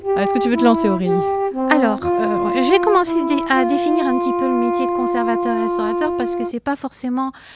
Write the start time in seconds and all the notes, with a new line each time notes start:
0.00 G4
0.50 E4
1.01 G4
1.50 C4
1.99 F4
3.01 E4
3.50 F4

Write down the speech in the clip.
Est-ce que tu veux te lancer Aurélie? Alors, euh, je vais commencer à définir un petit peu le métier de conservateur-restaurateur parce que c'est pas forcément